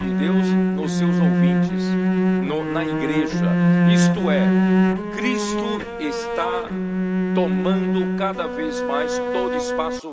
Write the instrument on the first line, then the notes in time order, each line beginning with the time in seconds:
cello
0.00 F#3
0.85 F3
1.68 F#3
2.46 D#3
3.32 F3
4.17 F#3
4.96 G#3
5.82 A#3
6.69 F#3
8.34 B3